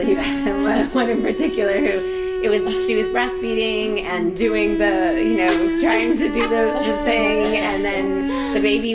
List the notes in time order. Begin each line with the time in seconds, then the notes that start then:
0.00 C#4
0.91 F#4
4.40 E4
6.17 D4
7.94 C#4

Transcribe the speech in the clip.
you had one- one in particular who it was she was breastfeeding and doing the you know trying to do the, the thing, and then the baby